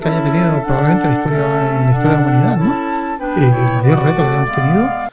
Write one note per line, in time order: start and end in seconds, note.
0.00 0.65 C#4
0.00 0.62 E4
0.00 3.19 A4
0.00 0.63 E5
0.62 1.26 D4
0.62 1.28 D4
0.62 1.27 F#5
1.27 1.91 A3
1.27 1.90 C#4
1.27 1.91 E5
1.91 2.55 D4
1.91 2.55 F#5
2.55 3.18 C#4
2.55 3.18 E4
2.55 3.18 A5
3.18 4.13 B3
3.18 3.50 D4
3.18 3.51 B4
3.18 3.81 G5
3.50 3.82 E4
3.50 3.83 C#5
3.81 4.48 F#4
3.81 5.09 D5
3.81 4.45 F#5
4.13 4.45 A3
4.46 5.09 G#3
4.46 5.09 B3
4.46 5.09 F5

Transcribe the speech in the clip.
que haya tenido probablemente la historia, en la historia de la humanidad, ¿no? Eh, el mayor reto que hayamos tenido,